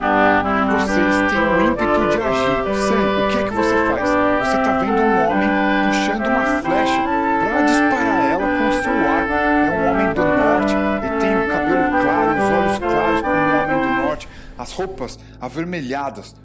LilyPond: <<
  \new Staff \with { instrumentName = "flute" } { \time 4/4 \tempo 4 = 136 g'4. a'8 b'4 c''4 | d''4 e''4 d''2 | c''4 d''4 e''4 fis''4 | g''2 e''4 g''4 |
a''4 fis''8 g''8 a''4 g''4~ | g''4 fis''4 e''4 d''4 | e''2 fis''4 g''4~ | g''4 f''8 a''8 g''2 | }
  \new Staff \with { instrumentName = "oboe" } { \time 4/4 d'4 e'8 fis'8 g'2 | a'8 b'8 c''4 b'2 | a'4 g'2 a'4 | b'2 g'4 c''4 |
a'2. b'4 | a'2~ a'8 g'8 fis'4 | b'4 a'2 g'8 a'8 | b'4 c''4 d''4 c''4 | }
  \new Staff \with { instrumentName = "clarinet" } { \time 4/4 b4 c'4 d'4 e'4 | f'4 g'2. | e'4 d'4 c'2 | d'2 c'8 d'8 e'4~ |
e'4 d'4 e'4 d'4 | e'4 d'4 cis'4 d'4~ | d'4 cis'4 d'2 | g'4 f'8 e'8 d'4 e'4 | }
  \new Staff \with { instrumentName = "bassoon" } { \time 4/4 g,4 g2 e4 | d4 c4 g2 | a4 b4 c'4 a4 | g2 c'4 c4 |
cis'4 d'4 cis'4 b4 | cis'4 d'4 a4 b8 a8 | g4 a4 d'8 c'8 b8 a8 | g4 a4 b4 c'4 | }
>>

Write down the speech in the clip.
vocês têm o ímpeto de agir. Sam, o que é que você faz? Você está vendo um homem puxando uma flecha para disparar ela com o seu arco. É um homem do norte, ele tem o cabelo claro, os olhos claros como um homem do norte, as roupas avermelhadas.